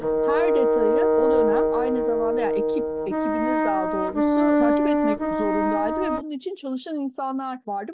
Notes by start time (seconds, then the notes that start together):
0.00 D#3
3.08 D#4
4.14 D4
5.18 D#4